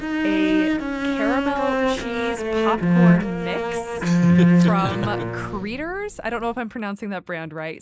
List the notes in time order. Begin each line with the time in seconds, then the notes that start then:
0.00 D#4
0.79 C#4
1.56 C4
2.00 A#3
2.38 A3
2.81 F3
3.21 A#3
4.01 F3
4.81 A#2